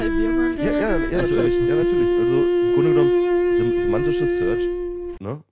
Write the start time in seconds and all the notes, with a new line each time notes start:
0.00 E4
0.57 D4
0.87 E4
1.12 F4